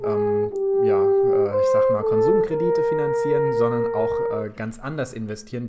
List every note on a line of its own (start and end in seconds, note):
0.00 0.50 G#4
0.50 1.50 G4
1.50 2.00 C5
2.00 2.50 A4
2.50 4.50 A#4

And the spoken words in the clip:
ähm, ja, äh, ich sag mal, Konsumkredite finanzieren, sondern auch äh, ganz anders investieren,